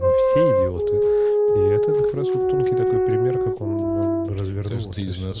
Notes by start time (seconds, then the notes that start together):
0.00 C5
0.75 G#4
2.15 F#4
3.61 E4